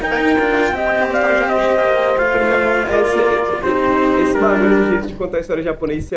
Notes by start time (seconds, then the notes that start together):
0.00 D#4 A#4 G5
0.38 D4 F4
0.71 C4 G4 D#5
1.11 D5 F5
1.45 C5 D#5
1.79 A#3
2.17 A3 F4 F5
2.87 A#3 A#4 D5
3.60 C4 D#4 G4 C5
4.33 G3 D4 A#4